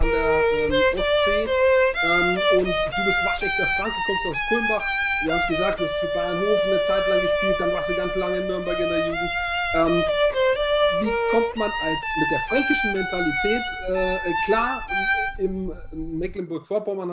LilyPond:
\new Staff \with { instrumentName = "violin" } { \time 4/4 \tempo 4 = 125 ais'4. c''8 d''4 c''4 | f''4 d''8 dis''8 f''4 g''4 | ais''4 gis''4 g''4 f''8 dis''8 | d''1~ |
d''2 dis''4 f''4~ | f''8 dis''8 d''8 c''8 d''4 ais'4 | ais''4 a''4 g''4 fis''4~ | fis''4 a''2 g''4 | }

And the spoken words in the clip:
an der ähm, Ostsee. Ähm, und du bist waschechter Franke, kommst aus Kulmbach. Wir haben es gesagt, du hast für Bayernhofen eine Zeit lang gespielt, dann warst du ganz lange in Nürnberg in der Jugend. Ähm, wie kommt man als mit der fränkischen Mentalität äh, klar im Mecklenburg-Vorpommern,